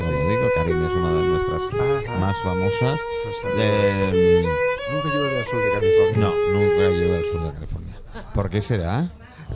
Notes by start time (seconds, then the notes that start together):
0.00 B4
0.68 F#4
1.70 G#4
2.06 A#4
3.42 B4
4.11 A4
4.44 B4
4.78 C#5
5.47 B4
5.80 A4
6.15 G#4